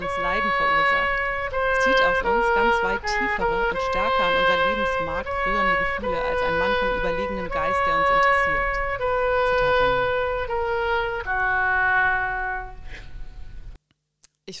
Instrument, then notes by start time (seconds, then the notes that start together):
oboe
0.00 C#5
1.51 C5
2.23 A#4
3.03 G#4
3.40 A#4
3.74 C5
5.25 C#5
6.02 B4
7.50 C#5
8.99 B4
10.48 A#4
11.25 F#4